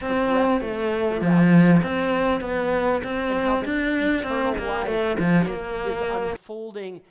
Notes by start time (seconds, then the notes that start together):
0.01 C4
0.60 A3
1.21 F3
1.82 C4
2.40 B3
3.03 C4
3.64 D4
4.23 C4
4.58 A#3
4.86 A3
5.19 F3
5.45 A#3